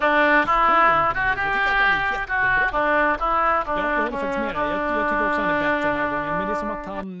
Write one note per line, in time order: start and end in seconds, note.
0.00 0.46 D4
0.46 1.14 E4
1.14 1.36 F#4
1.36 2.27 G4
2.27 2.71 F#4
2.71 3.17 D4
3.19 3.65 E4
3.65 4.10 D4
4.10 4.53 C#4
4.53 7.03 D4